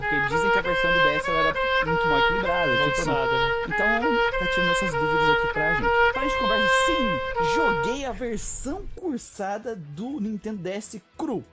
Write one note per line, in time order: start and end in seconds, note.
0.00 0.30 G#4
0.30 0.61 A#4
0.64 1.23 C5
1.23 1.53 C#5
1.54 1.85 C5
1.86 2.44 A#4
2.44 3.05 C5
3.05 3.66 A#4
3.70 4.00 G#4
4.01 4.31 A#4
4.32 4.92 C5
4.92 5.53 A#4
5.54 5.82 G#4
5.82 6.12 A#4
6.13 7.35 C5
7.35 7.96 A#4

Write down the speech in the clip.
porque dizem que a versão do DS ela era muito mal equilibrada. Tipo, Maldiçoada, né? então, tá tirando essas dúvidas aqui pra gente. Pra gente conversa, sim, joguei a versão cursada do Nintendo DS cru.